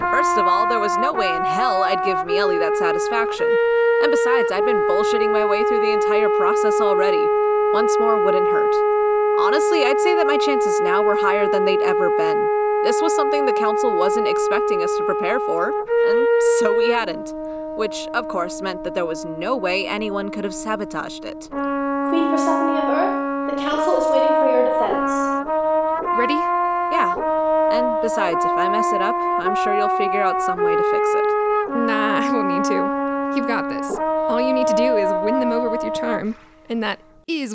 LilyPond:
\new Staff \with { instrumentName = "trombone" } { \time 4/4 \tempo 4 = 53 f'4 fis'4 gis'4 ais'4 | gis'1~ | gis'1~ | gis'2 ais'4 dis'4~ |
dis'2. cis'4~ | cis'4 dis'4 cis'8 dis'8 f'4 | dis'4 f'4 fis'4 gis'4 | cis'2 dis'2 | }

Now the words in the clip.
first of all, there was no way in hell I'd give Miele that satisfaction. And besides, I'd been bullshitting my way through the entire process already. Once more wouldn't hurt. Honestly, I'd say that my chances now were higher than they'd ever been. This was something the council wasn't expecting us to prepare for, and so we hadn't. Which, of course, meant that there was no way anyone could have sabotaged it. Queen Persephone of Earth, the council is waiting for your defense. Ready? Yeah. And besides, if I mess it up, I'm sure you'll figure out some way to fix it. Nah, I won't need to. You've got this. All you need to do is win them over with your charm, and that is